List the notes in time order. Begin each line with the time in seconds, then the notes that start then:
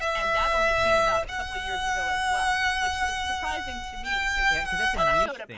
0.00 E5
1.28 F#5
4.04 G5
4.65 F#5
4.97 E5